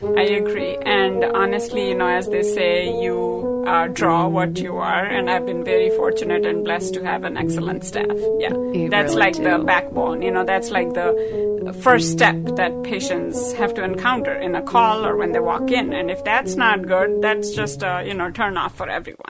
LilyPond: \new Staff \with { instrumentName = "tuba" } { \time 4/4 \tempo 4 = 106 gis4 cis'8 b8 ais4 b4 | gis4 ais4 b4 e4 | fis4 b4 a4 gis4 | fis4 e8 fis8 gis8 a8 b4 |
e'8 dis'8 cis'8 b8 ais4 b8 a8 | gis8 fis8 e4 b4 cis'8 b8 | ais8 fis8 cis'4 fis8 gis8 ais8 c'8 | cis'4 fis4 gis4 cis4 | }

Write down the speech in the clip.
I agree. And honestly, you know, as they say, you uh, draw what you are, and I've been very fortunate and blessed to have an excellent staff. Yeah, You that's really like the backbone. You know, that's like the first step that patients have to encounter in a call or when they walk in. And if that's not good, that's just a you know turn off for everyone.